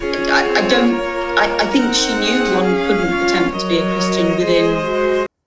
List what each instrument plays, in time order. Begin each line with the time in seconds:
0.00 cello C#4, viola F4, violin G#4 C#5
0.46 cello C4
0.88 cello A#3, violin A#4
1.76 cello C4, viola D#4, violin F#5
2.20 violin G#4
2.63 viola C#4, cello C#4, violin F5
3.08 viola F4, violin C#5
3.52 cello F#3, viola A#4, violin D#5
4.39 cello G#3, viola G#4, violin C5
4.83 viola F#4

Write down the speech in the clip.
I, I don't. I, I think she knew one couldn't attempt to be a Christian within